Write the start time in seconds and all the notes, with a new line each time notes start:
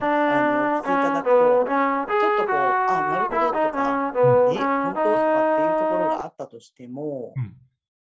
0.00 D4
0.84 C#4
1.24 B3
1.66 C#4
2.08 G#4
2.47 F#4
3.31 E4
3.53 D#4
3.73 C#4
4.13 B3
4.57 C#4
4.95 D#4